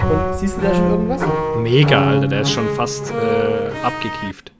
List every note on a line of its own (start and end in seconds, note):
0.00 0.60 F#3
0.60 1.22 F3
1.25 1.85 D#3
1.85 2.46 C#3
2.46 3.08 G#3
3.09 3.71 A#3
3.71 4.31 D#4